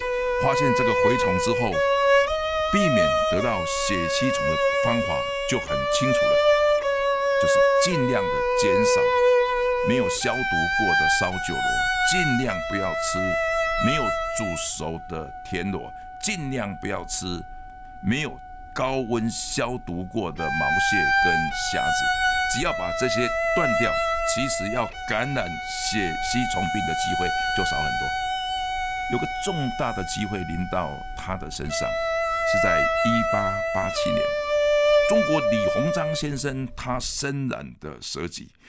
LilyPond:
\new Staff \with { instrumentName = "violin" } { \time 4/4 \tempo 4 = 53 b'4. cis''8 dis''4 cis''4~ | cis''4 d''4 cis''4 b'4~ | b'4 g''4 fis''4 e''4~ | e''4 fis''2.~ |
fis''2 g''4 fis''4 | e''2 fis''2~ | fis''1 | e''2 d''2 | }